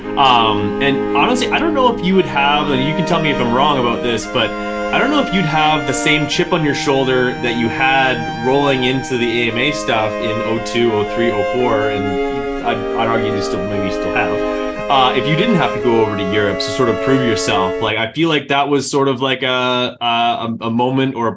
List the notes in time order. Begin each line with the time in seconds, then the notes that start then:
0.00 G#2 C4 D#4 G#4
2.10 G3 D#4 A#4 D#5
4.22 G#3 C5 F5
5.27 A#3 D4 A#4
6.30 D#3 D#4 G5
9.48 G#3 C5 D#5
10.56 F5
10.83 G#4
11.06 C5
11.58 C#4 G#4
12.63 A#3 G4 D#5
13.68 C4 D#4 G#4
14.73 G#3 G#4 C5
15.80 C#4 C#5 E5
16.87 A4